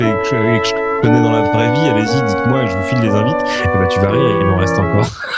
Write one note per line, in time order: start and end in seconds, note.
0.00 1.01 C#4
0.00 1.03 E4
0.00 1.53 A4
0.00 1.01 E5
1.01 2.03 D4
1.01 2.04 D4
1.01 2.54 F#5
1.55 2.06 B4
2.04 3.03 A#3
2.04 3.06 C#4
2.04 3.58 C#5
2.54 3.05 E5
3.03 4.05 B3
3.03 3.58 D4
3.03 4.08 D5
3.58 4.08 F#4
3.58 4.57 B4
4.08 5.09 E3
4.08 4.57 G4
4.08 4.57 C#5
4.57 5.08 C#4
4.57 4.80 A#4
4.57 4.82 D5
4.80 5.06 G#4
4.80 5.07 E5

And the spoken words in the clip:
et que, je, je connais dans la vraie vie allez-y dites-moi je vous file les invites. Et ben tu vas rire il m'en reste encore.